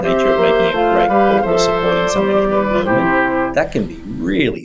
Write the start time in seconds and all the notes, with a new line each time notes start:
0.00 C4 G4 C5 E5
0.36 A#3
0.71 A3 F4 F5
1.07 G3 G4 B4
1.41 F3 A4 C5 E5
1.81 D5
2.13 G3 G4
2.50 B4
2.69 F4
2.84 C3 E4 G4 C5